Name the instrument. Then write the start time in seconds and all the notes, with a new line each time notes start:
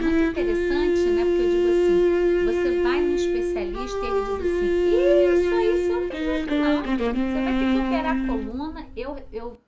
viola
0.00 E4
0.34 F4
3.74 G4
4.40 F4
6.12 D#4
6.48 D4
6.85 C4
6.99 A#3
7.14 C4